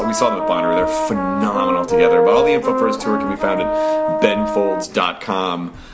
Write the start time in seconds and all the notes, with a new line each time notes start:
0.00 E4
0.38 D#4
1.12 C#4
1.52 C4
1.87 A#3
2.61 C4
3.02 C#4
3.38 D#4